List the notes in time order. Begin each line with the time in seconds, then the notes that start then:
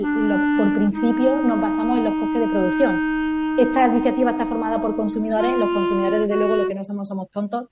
0.00 D4
0.91 D#4
5.36 F4
6.27 F#4